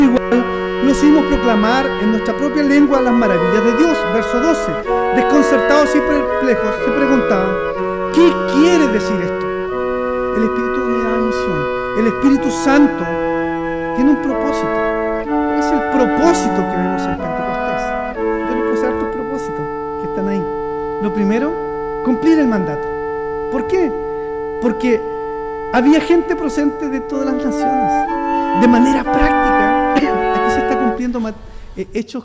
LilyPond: <<
  \new Staff \with { instrumentName = "flute" } { \time 4/4 \tempo 4 = 62 cis''2. dis''4 | e''4 fis''8 e''8 dis''4 cis''4~ | cis''2 dis''2~ | dis''8. gis''2 e''4 fis''16~ |
fis''4.~ fis''16 e''4 cis''4 fis''16~ | fis''1~ | fis''1~ | fis''8 g''8 a''4 g''4 fis''4 | }
  \new Staff \with { instrumentName = "oboe" } { \time 4/4 ais'2. b'4~ | b'4 cis''4. b'4. | ais'2 b'2~ | b'2~ b'8. cis''4 a'16~ |
a'4.~ a'16 b'4 a'4~ a'16~ | a'1~ | a'1~ | a'2 d''4 cis''4 | }
  \new Staff \with { instrumentName = "clarinet" } { \time 4/4 fis'1 | gis'4 fis'4. gis'16 a'16 gis'4 | fis'1~ | fis'8. e'2. d'16~ |
d'4~ d'16 cis'8 b4 e'4 d'16~ | d'1~ | d'1~ | d'4 e'4 d'4 fis'4 | }
  \new Staff \with { instrumentName = "bassoon" } { \time 4/4 fis2. b8 ais8 | gis4 ais4 b4 e4 | fis2 b,2~ | b,8. e2 a4 d'16~ |
d'8. fis4 gis4 a4 d16~ | d1~ | d1 | d'4 cis'4 b4 a4 | }
>>